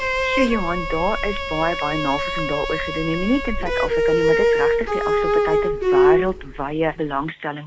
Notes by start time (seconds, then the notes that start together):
0.00 C5
0.49 C#5
3.66 B4
3.89 A#4
4.86 G#4
5.81 F#4